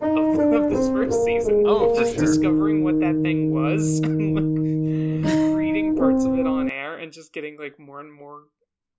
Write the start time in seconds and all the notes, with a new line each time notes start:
0.01 D#4
0.36 D4
0.73 C4
1.10 A#3
1.44 G#3
1.79 A#3
2.17 D#3
5.23 D#4
5.98 C4